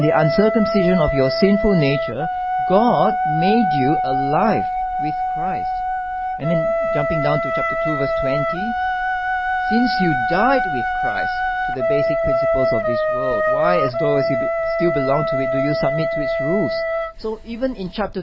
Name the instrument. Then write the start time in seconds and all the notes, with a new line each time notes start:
flute
0.00 E5
2.13 F#5
6.42 E5
8.54 F#5
11.78 E5
12.82 D#5
13.92 E5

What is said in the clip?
the uncircumcision of your sinful nature, God made you alive with Christ. And then jumping down to chapter 2 verse 20, since you died with Christ to the basic principles of this world, why as though as you still belong to it do you submit to its rules? So even in chapter